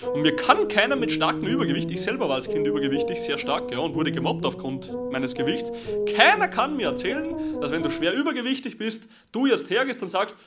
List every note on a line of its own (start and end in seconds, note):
0.02 0.49 B3
0.49 0.96 G#3
0.96 1.45 D#3
1.46 1.93 E3
1.93 2.41 F#3
2.45 2.93 G#3
2.93 3.42 A#3
3.42 3.90 B3
3.92 4.40 E3
4.40 4.88 F#3
4.88 5.36 B3
5.36 5.84 A#3
5.85 6.33 G#3
6.33 6.82 F#3
6.82 7.06 B3
7.07 7.31 C#4
7.31 7.53 D#4
7.53 7.77 B3
7.80 8.04 E4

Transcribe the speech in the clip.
Und mir kann keiner mit starkem Übergewicht, ich selber war als Kind übergewichtig, sehr stark, ja, und wurde gemobbt aufgrund meines Gewichts. Keiner kann mir erzählen, dass wenn du schwer übergewichtig bist, du jetzt hergehst und sagst,